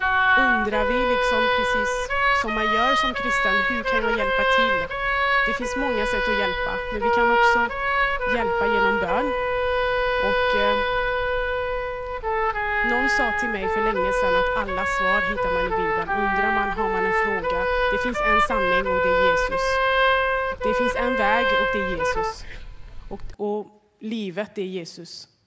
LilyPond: \new Staff \with { instrumentName = "oboe" } { \time 4/4 \tempo 4 = 86 fis'4 b'2 cis''8 dis''8~ | dis''8 cis''4 c''16 ais'16 c''4 cis''4 | b'2 ais'4 cis''8. b'16 | ais'4 b'2.~ |
b'4. a'8 gis'4. a'8 | b'4 cis''4 b'8 a'8 g'4 | a'4 b'4 d''8 c''8 b'4 | c''4. b'8 c''4. b'16 a'16 | }